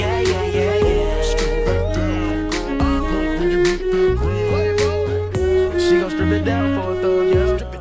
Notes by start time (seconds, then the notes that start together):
0.00 F#4
0.37 G#4
1.12 A#4
1.88 D#4
2.66 C#4
3.02 D#4
3.39 F4
3.80 F#4
4.16 G#4
5.32 F#4
5.72 F4
6.06 D#4
6.42 C#4
6.83 F#4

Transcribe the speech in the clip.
Yeah, yeah, yeah, yeah. Strip that down, girl. Love when you hit the ground. She gon' strip it down for a thug, yeah.